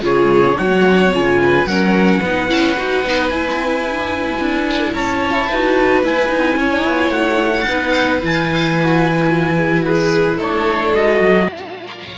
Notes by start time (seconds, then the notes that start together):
0.00 C#3 F4 G#4 C#5
0.57 F#3 F#4 C#5 F#5
1.12 C#3 F4 G#5
1.42 B4
1.65 F#3 C#4 A#4 F#5
2.18 B3 B4
2.25 D#4
2.47 C#4 E4
2.77 D#4 F#4
3.04 B3 D#4
3.29 E4 G#5
4.40 D4
4.93 C#4 C#5 A5
5.49 D#4 F#4 B4
6.03 E4 G#5
6.29 D#4
6.56 C#4 C#5
6.85 B3
7.09 A3 F#5
7.66 B3 D#4 B4
8.20 E3 E4 G#5
9.84 G#4 B4
10.36 A3 A4 C#5
10.93 G#3 F#4 D#5
11.20 F#3